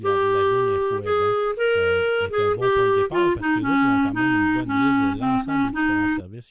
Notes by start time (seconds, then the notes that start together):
0.02 G4
1.03 G#4
1.56 A#4
2.30 G#4
2.58 G4
3.10 F4
3.39 D#4
3.60 C#4
4.12 D#4
4.65 C#4
5.18 C4
5.44 C#4
5.72 D#4